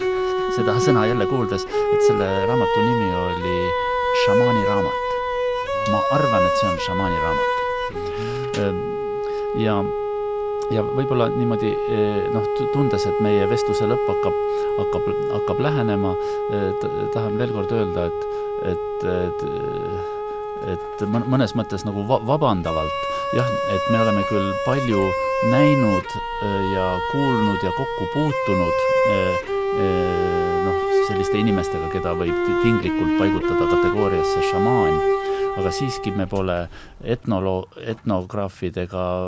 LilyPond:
\new Staff \with { instrumentName = "violin" } { \time 4/4 \tempo 4 = 53 fis'4. gis'8 ais'4 b'4~ | b'4 cis''4 b'4 gis'4~ | gis'1~ | gis'1~ |
gis'1 | cis''2 c''4 ais'4~ | ais'4 c''4 g'2~ | g'8 f'8 dis'8 f'8 g'2 | }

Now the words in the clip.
seda sõna jälle kuuldes, et selle raamatu nimi oli šamaani raamat. ma arvan, et see on šamaani raamat Ehm, ja ja võib-olla niimoodi eh, noh, tundes, et meie vestluse lõpp hakkab, hakkab, hakkab lähenema, eh, tahan veel kord öelda, et, et, et et mõnes mõttes nagu va vabandavalt. Jah, et me oleme küll palju näinud äh, ja kuulnud ja kokku puutunud äh, äh, noh, selliste inimestega, keda võib tinglikult paigutada kategooriasse šamaan, aga siiski me pole etnolo-, etnograafid ega